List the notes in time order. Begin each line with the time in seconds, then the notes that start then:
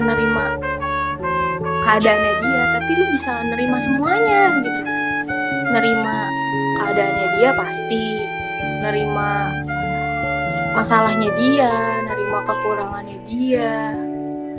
0.00 A#4
0.62 C5
0.79 C#5
1.22 C5
1.63 C#5
2.02 D#5
2.41 F5
2.80 G5
3.21 G#5
4.05 F5
4.63 F#5
4.84 G#5
5.27 F#5
5.64 F5
6.03 A#5
6.84 F5
7.64 G5
9.67 F5
10.88 E5
11.25 D5
11.69 C5
12.08 B4
12.46 C5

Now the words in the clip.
nerima keadaannya dia tapi lu bisa nerima semuanya gitu. Nerima keadaannya dia pasti. Nerima masalahnya dia nerima kekurangannya dia